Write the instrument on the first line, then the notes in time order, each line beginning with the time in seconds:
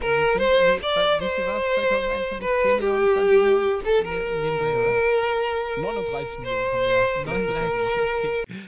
violin
0.01 A#4
0.38 C5
0.82 D5
1.19 C5
2.41 B4
2.80 G4
3.84 A4
4.04 A#4
6.44 C5
7.26 A#4